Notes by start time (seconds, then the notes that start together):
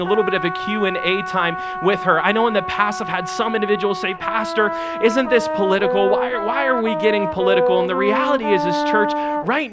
0.05 F#4
4.20 E4
5.25 D#4
5.80 B3
6.32 E4
6.84 D#4
7.37 B3
7.89 C4
8.41 D4